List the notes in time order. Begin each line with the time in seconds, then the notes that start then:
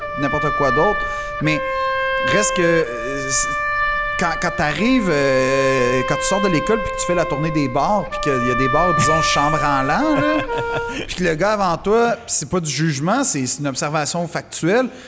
0.00 D5
1.43 C5
2.84 D5
4.77 C5
8.10 D5
9.99 C5
10.47 A#4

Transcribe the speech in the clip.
n'importe quoi d'autre. Mais reste que euh, quand, quand tu arrives, quand tu sors de l'école puis que tu fais la tournée des bars, puis qu'il y a des bars, disons, chambre en l'an, puis que le gars avant toi, c'est pas du jugement, c'est, une observation factuelle,